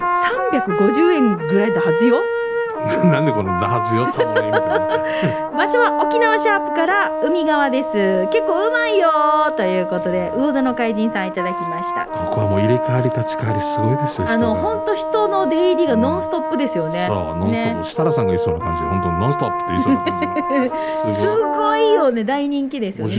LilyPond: \new Staff \with { instrumentName = "trombone" } { \time 4/4 \tempo 4 = 87 f'8 fis'8 gis'4 ais'2 | dis'4 f'4 dis'2 | d'2 dis'2~ | dis'1~ |
dis'8 f'4 dis'2 d'8~ | d'8 dis'2.~ dis'8~ | dis'2 ais4 f'4~ | f'2 dis'4 d'4 | }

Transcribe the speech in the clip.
？350円ぐらいだはずよ。なんでこのダハズよかもねみたいな。場所は沖縄シャープから海側です。結構うまいよということで、魚座の怪人さんいただきました。ここはもう入れ替わり立ち替わりすごいですよあの、本当人の出入りがノンストップですよね。そうノンストップ、ね設楽さんが言いそうな感じで本当ノンストップって言いそうな感じの。すすごいよね、大人気ですよね。